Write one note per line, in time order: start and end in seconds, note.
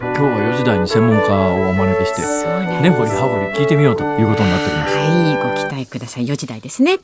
0.00 0.41 B2
0.00 0.89 D4
0.00 0.66 F#4
0.00 0.88 B4
0.43 0.87 B3
0.66 0.88 G#4
0.88 1.34 A3
0.88 1.11 E4
0.88 1.10 A4
0.88 1.10 C#5
1.10 1.33 D4
1.10 1.32 B4
1.10 1.32 D5
1.32 1.55 C#4
1.32 1.77 C#4
1.32 1.74 A4
1.32 2.20 E5
1.55 1.76 E4
1.74 2.21 A3
1.74 2.64 A4
1.74 2.18 C#5
2.21 2.43 D4
2.21 2.65 D5
2.21 3.08 F#5
2.45 2.64 C#4
2.64 2.86 B3
2.64 3.51 D4
2.64 3.09 F#4
2.87 3.08 A3
3.08 3.53 G3
3.08 3.52 B4
3.08 3.97 E5
3.51 3.95 A3
3.51 3.95 C#4
3.51 4.84 A4
3.95 4.84 D3
3.95 5.71 D4
3.95 4.85 F#5
4.84 5.71 G3
4.84 5.71 B4
4.84 5.71 G5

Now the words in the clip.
今日は4時台に専門家をお招きして 根掘り葉掘り聞いてみようということになっております。はいご期待ください4時台ですね。